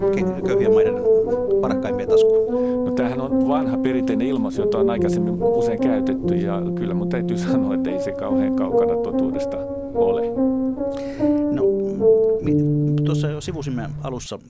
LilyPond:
\new Staff \with { instrumentName = "tuba" } { \time 4/4 \tempo 4 = 145 g8 fis8 g8 a8 b8 a8 b8 g8 | c'8 b8 a4 b2 | c'2. gis8 g8 | f4 ais4 c'4 f4~ |
f2 c'4 cis'4 | c'4 ais4 c'8 cis'4. | ais4 c'4 cis'4 d'4 | g4 a4 d2 | }